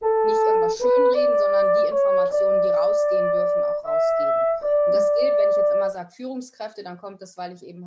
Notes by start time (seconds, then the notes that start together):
0.01 A4
0.79 B4
1.14 D5
1.91 C#5
2.31 D5
3.84 E5
4.62 D5